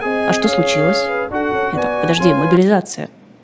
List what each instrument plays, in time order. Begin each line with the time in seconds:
0.00 tuba C4, trombone G#4, horn D#5, trumpet G#5
0.43 tuba C#4, horn C#5, trumpet F5
1.07 horn B4
1.30 tuba D4, trombone F#4, horn A4, trumpet F#5
1.52 tuba C#4
1.73 tuba B3, horn D5, trumpet G#5
2.19 tuba C#4, trombone F4, horn C#5
2.35 horn B4